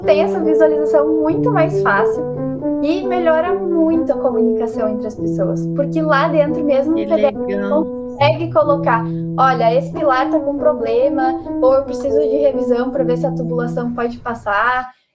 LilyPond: \new Staff \with { instrumentName = "tuba" } { \time 4/4 \tempo 4 = 139 g4 a2 d4 | g8 a8 b8 c'8 d'4 b4 | g4 c'8 b8 a4 b4 | e2. b4 |
cis'4 b2 b,4 | e2. e'8 dis'8 | cis'8 b8 cis'8 dis'8 e'8 dis'8 cis'8 b8 | a4 b4 e2 | }